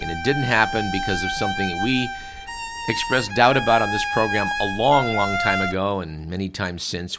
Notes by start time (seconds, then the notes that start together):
0.00 G5
2.46 A#5
3.30 G#5
4.91 F5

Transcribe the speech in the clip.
And it didn't happen because of something we expressed doubt about on this program a long, long time ago and many times since,